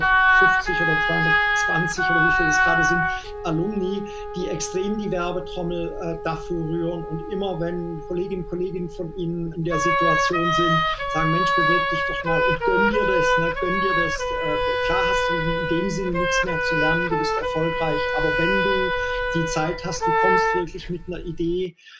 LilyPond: \new Staff \with { instrumentName = "oboe" } { \time 4/4 \tempo 4 = 93 fis'4 gis'2 fis'4~ | fis'4 gis'2.~ | gis'1~ | gis'2. cis''4 |
dis''4 cis''2 b'8 ais'8 | b'4 cis''4 b'2~ | b'4 c''8 b'4 a'8 b'4~ | b'2. a'4 | }